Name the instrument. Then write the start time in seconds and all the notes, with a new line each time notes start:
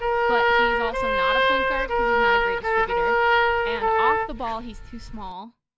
oboe
0.00 A#4
0.92 C5
1.88 A#4
2.62 A4
2.88 A#4
3.80 A4